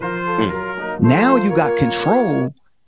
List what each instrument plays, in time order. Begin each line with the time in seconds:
0.00 tuba F3, trombone F4, horn A#4, trumpet C5
0.25 horn A4
0.48 tuba F#3, trumpet A#4, horn A#4
0.77 horn A#3, trombone D#4
0.98 tuba F3, trombone A3, horn F4, trumpet C5
1.48 trombone A#3, tuba A#3, trumpet C#5